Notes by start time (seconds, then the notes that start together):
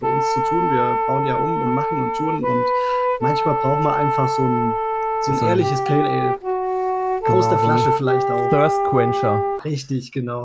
0.01 A4
2.41 B4
3.19 A4
5.57 G4
6.40 F#4
7.20 A4
8.02 G4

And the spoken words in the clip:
bei uns zu tun. Wir bauen ja um und machen und tun und manchmal brauchen wir einfach so ein, so ein so ehrliches Pale Ale. Genau, aus der Flasche so vielleicht auch. Thirst Quencher. Richtig, genau.